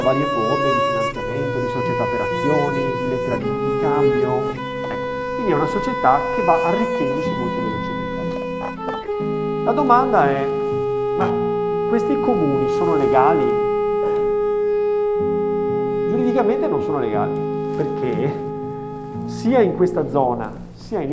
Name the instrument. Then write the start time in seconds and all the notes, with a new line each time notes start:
violin
0.00 C#5
1.14 B4
3.41 G#4
4.56 B4
8.76 A4
9.05 G#4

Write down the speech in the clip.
varie forme di finanziamento, di società per azioni, di lettera di, di cambio. Ecco, quindi è una società che va arricchendosi molto velocemente. La domanda è, ma questi comuni sono legali? Giuridicamente non sono legali, perché sia in questa zona sia in